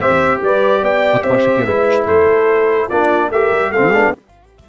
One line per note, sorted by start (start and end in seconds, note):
0.00 0.41 C4
0.00 1.66 G4
0.00 0.42 C5
0.00 0.40 E5
0.41 0.82 G3
0.41 0.82 B4
0.41 0.84 D5
0.82 1.23 B3
0.82 1.23 D5
0.82 1.23 G5
1.23 1.64 C4
1.23 1.64 C5
1.23 2.05 E5
1.64 2.05 G#3
1.64 2.90 E4
1.64 2.06 B4
2.05 2.88 A3
2.05 2.87 A4
2.05 2.89 C5
2.87 3.30 A#3
2.87 3.32 D4
2.87 3.29 F4
2.87 3.30 D5
3.30 3.50 A3
3.30 3.75 G4
3.30 3.72 A#4
3.30 3.72 E5
3.51 3.70 G3
3.70 3.91 A3
3.70 3.93 C4
3.70 4.14 A4
3.70 4.13 F5
3.93 4.14 B3
3.93 4.13 D4